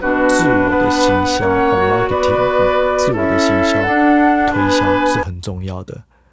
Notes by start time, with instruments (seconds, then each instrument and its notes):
0.00 bassoon B2, clarinet D4, oboe F#4, flute B4
0.69 bassoon B3, oboe B4, flute F#5
1.39 bassoon A#3, clarinet C#4, oboe C#5
1.77 clarinet F#4
2.08 bassoon B3, oboe B4, flute D5
3.12 bassoon C#4, clarinet E4, oboe A4, flute E5
3.82 clarinet D4, bassoon D4, flute F#5
4.52 bassoon B3, oboe B4, flute G#5